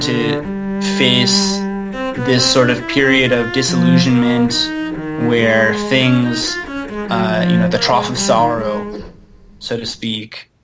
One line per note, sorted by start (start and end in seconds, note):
0.00 0.43 D3
0.44 1.93 G3
1.93 2.14 C4
2.17 2.36 B3
2.36 2.57 C4
2.57 2.79 D4
2.79 3.01 E4
3.01 3.23 C4
3.25 3.68 F4
3.68 4.06 F3
4.06 4.49 A#3
4.51 4.94 D#4
4.96 5.37 D#3
5.37 6.01 G#3
6.03 6.23 C#4
6.23 6.44 D#4
6.46 6.67 F4
6.67 6.88 C#4
6.89 7.09 G#3
7.09 7.30 F#3
7.30 7.73 F3
7.74 7.91 A#3
7.91 8.12 G#3
8.17 8.36 G3
8.36 8.57 D#3
8.57 9.00 G#3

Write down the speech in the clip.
to face this sort of period of disillusionment where things, uh, you know, the trough of sorrow, so to speak,